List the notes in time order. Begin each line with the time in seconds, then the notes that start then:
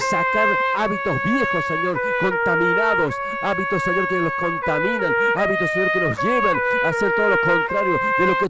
0.00 C5
0.77 C#5
1.94 B4
2.30 A#4
3.08 C#5
4.62 B4
4.99 A#4
5.36 D#5
6.16 C#5
6.53 B4
6.91 A#4
7.68 C5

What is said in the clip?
sacar hábitos viejos, Señor, contaminados. Hábitos, Señor, que los contaminan. Hábitos, Señor, que nos llevan a hacer todo lo contrario de lo que